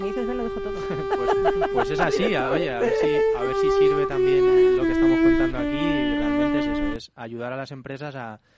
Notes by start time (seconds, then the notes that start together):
0.00 G4
2.84 A4
3.38 G4
4.12 F#4
4.80 E4
5.56 D4